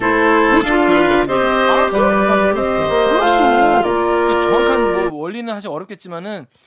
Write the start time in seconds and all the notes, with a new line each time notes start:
0.00 A3 E4 A4 C5
0.62 D4 F5
0.68 F4
0.91 B4
1.26 C4 G4 C5 D#5
1.91 G3 B4 D5
2.54 C4 C5 D#5
2.89 A#3
3.19 A3 F4 F5
3.83 A#3 A#4 D5